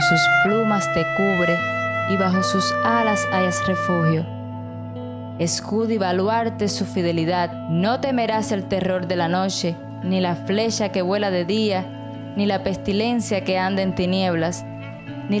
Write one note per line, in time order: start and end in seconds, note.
0.00 0.46 F5
0.47 2.31 E5
2.32 4.16 D5
4.16 15.23 E5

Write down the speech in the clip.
sus plumas te cubre y bajo sus alas hayas refugio. Escudo y baluarte su fidelidad, no temerás el terror de la noche ni la flecha que vuela de día, ni la pestilencia que anda en tinieblas, ni